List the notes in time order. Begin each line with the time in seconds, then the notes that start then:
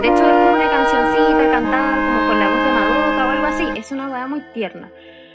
0.00 D4 F4 A#4 F5
0.54 D#4 G5
1.09 D#3
1.62 G#3 C5 G#5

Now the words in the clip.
De hecho, es como una cancioncita cantada como con la voz de Madoka o algo así. Es una weá muy tierna.